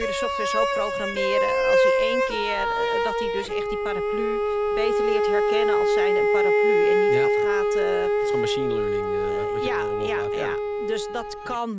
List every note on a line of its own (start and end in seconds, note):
0.00 1.15 C#5
1.15 2.29 C5
2.29 3.45 A#4
3.48 11.55 G#4